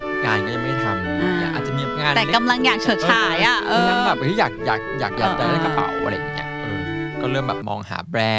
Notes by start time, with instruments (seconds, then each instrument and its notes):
0.00 tuba D4, viola F#4, oboe A4 D5
0.50 tuba C#4, viola E4, oboe E5
1.02 viola D4, tuba D4, oboe F#5
1.50 tuba G#3, viola B3, oboe B4 E5
2.05 viola E4, oboe D5
2.53 tuba A3, oboe A4 C#5
3.55 tuba G#3, oboe B4
4.57 tuba A3, oboe A4 C#5
4.85 tuba G3
5.08 tuba F#3, viola D4, oboe D5
5.33 tuba D3
5.59 tuba A3, oboe E5
5.85 viola C#4
6.07 tuba D3, viola D4, oboe F#5
6.85 viola E4
7.12 tuba D4, viola F#4
7.37 viola G4, oboe B4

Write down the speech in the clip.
งานก็ยังไม่ได้ทำอะไรอย่างเงี้ยอาจจะมีงานแต่เล็กำลังอยากเฉิดฉายอะเออกำลังแบบเฮ้ยอยากอยากอยากอยากเออได้เออกระเป๋าอะไรอย่างเงี้ยเออก็เริ่มแบบมองหาแบร